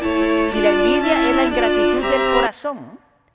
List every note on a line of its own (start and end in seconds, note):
0.00 0.53 A3
0.00 0.50 E4
0.00 0.52 C#5
0.00 1.99 A5
0.52 0.98 D4
0.52 1.03 F4
0.52 1.02 D5
0.98 1.48 C#4
0.98 1.52 E4
0.98 1.51 E5
1.49 1.99 D4
1.49 2.01 F4
1.49 2.00 D5
1.99 2.47 C4
1.99 2.47 G4
1.99 2.47 E5
1.99 2.47 A#5